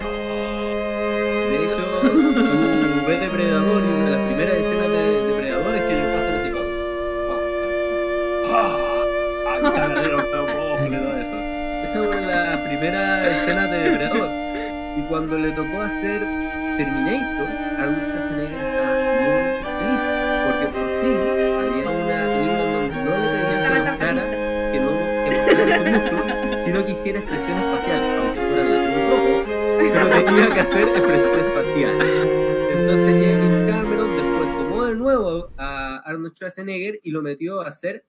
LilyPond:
<<
  \new Staff \with { instrumentName = "violin" } { \time 4/4 \tempo 4 = 55 dis''2 f''4 dis''4~ | dis''4 f''4 d''2~ | d''2 f''2~ | f''2 g''2~ |
g''4 gis''4 g''4 dis''4 | f''4 g''4 gis''2~ | gis''4 fis''4 f''4 dis''4 | cis''4 c''2 ais'4 | }
  \new Staff \with { instrumentName = "violin" } { \time 4/4 c''2 cis''2~ | cis''4 c''4 ais'2~ | ais'1~ | ais'1~ |
ais'4 c''4 d''4 c''4~ | c''4 cis''4 c''2~ | c''4 ais'4 gis'8 ais'8 c''4 | ais'2 a'4 f'4 | }
  \new Staff \with { instrumentName = "viola" } { \time 4/4 gis'2. ais'4 | gis'4 f'2.~ | f'2 d'2~ | d'2 dis'2~ |
dis'2 d'4 g'4 | gis'4 ais'4 dis'2~ | dis'4 cis'8 dis'8 f'8 g'8 gis'8 fis'8 | f'4 fis'4 f'8 dis'8 cis'4 | }
  \new Staff \with { instrumentName = "cello" } { \time 4/4 gis2 cis'4 g4 | gis4 a4 ais2~ | ais1~ | ais2 dis'2 |
d'4 c'4 b4 c'4 | gis4 dis4 gis2~ | gis4 ais8 c'8 cis'4 gis4 | ais4 dis4 f4 ais4 | }
>>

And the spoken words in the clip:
¡ah! De hecho, tú ves Depredador y una de las primeras escenas de Depredador es que ellos pasan así, Claudio. Vamos, a ver. ¡Ah! ¡Ah! Y todo eso. Esa fue una de las primeras escenas de Depredador. Y cuando le tocó hacer Terminator, Arnold Schwarzenegger estaba muy feliz. Porque por fin había una película en donde no le pedían que mostrara, que no que mostrara sus músculos, sino que hiciera expresiones faciales, aunque fueran las de un robot, pero tenía que hacer expresiones faciales. Entonces James Cameron después tomó de nuevo a Arnold Schwarzenegger y lo metió a hacer